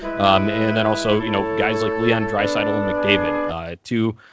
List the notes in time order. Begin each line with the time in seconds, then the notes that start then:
0.00 G#3 E4 B4 E5
1.16 A3 A4 C#5
2.35 B3 D4 D5
2.95 G#4